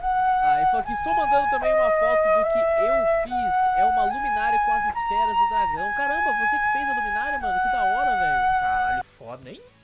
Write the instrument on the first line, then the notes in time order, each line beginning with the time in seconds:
flute
0.00 F#5
0.84 G#5
1.61 D#5
2.43 E5
3.28 F#5
4.09 G#5
4.94 A#5
5.76 G#5
7.40 F#5